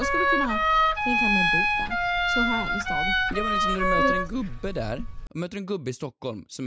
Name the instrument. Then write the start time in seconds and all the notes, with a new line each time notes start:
oboe
0.00 C#5
0.47 D#5
0.96 G#5
1.90 F5
2.85 F#5
3.33 D#5
3.78 C#5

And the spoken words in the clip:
Jag skulle kunna tänka mig bo där. Så härlig stad. Ja men liksom när du möter en gubbe där, möter en gubbe i Stockholm som